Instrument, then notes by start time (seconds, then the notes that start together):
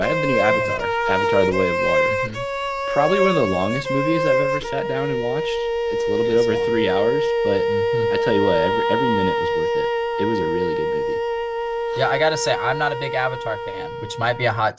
violin
0.02 C5
0.78 A#4
1.51 C5
2.34 C#5
3.85 C5
4.62 A#4